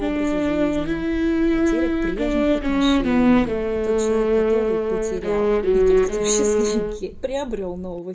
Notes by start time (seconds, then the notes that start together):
0.00 D4
0.86 E4
2.18 D4
2.62 C#4
3.04 B3
3.47 A3
5.23 G#3
5.64 F#3
6.09 G#3